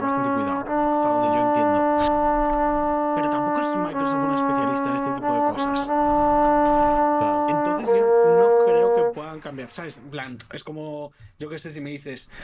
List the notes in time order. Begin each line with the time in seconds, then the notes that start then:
0.00 C#4
0.66 D4
3.91 C#4
5.21 D4
5.55 C#4
5.86 D4
7.83 A#3